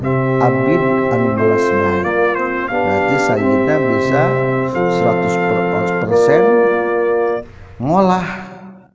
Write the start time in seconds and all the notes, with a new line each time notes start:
0.00 C3 C4 G4 E5
0.65 C4
1.35 A3 F4 C5
2.02 A#3 D5
2.35 C4 C5
2.67 B3 D4 G4 F5
3.36 C4 E5
4.04 C3
4.73 F3 A4 F5
6.07 A#3 F4 D5